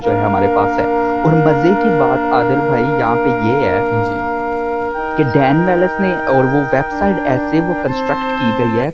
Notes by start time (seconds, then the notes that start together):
0.00 A#3 D4 A#4 F5
4.91 D#4 G5
6.89 D4
7.86 C4 C5 A5